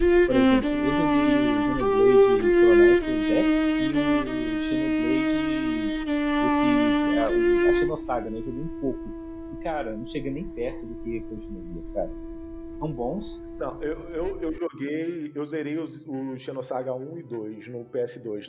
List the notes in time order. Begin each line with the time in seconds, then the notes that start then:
0.00 F4
0.30 C4
0.62 D4
1.79 G4
2.41 F4
3.01 D#4
3.94 D4
4.26 D#4
6.06 D4
7.28 F4
7.89 E4